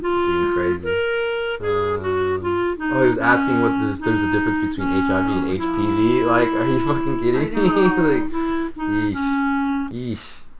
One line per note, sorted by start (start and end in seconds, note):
0.00 0.79 F4
0.83 1.60 A#4
1.60 1.99 G#4
2.00 2.39 F#4
2.41 2.76 F4
2.76 3.16 D#4
3.18 3.97 C#4
3.99 4.75 D#4
4.75 5.54 C#4
5.57 7.51 E4
7.51 8.29 D#4
8.29 8.69 E4
8.76 9.10 D#4
9.10 9.89 C#4